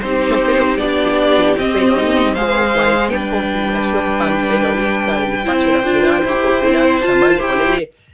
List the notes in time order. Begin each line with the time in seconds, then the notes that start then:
0.00 C4 D#4 G4 C5
0.77 B3 D4 D5
1.56 C4 D#5
1.94 D#4
2.32 G#3 G#4 C5 F5
3.08 G3 D4 G5
3.15 B4
5.44 C4 E4 C5
5.83 D4 F4
6.24 E4 G4
6.62 C4 E4
7.01 F4 A5
7.38 E4 G4 G5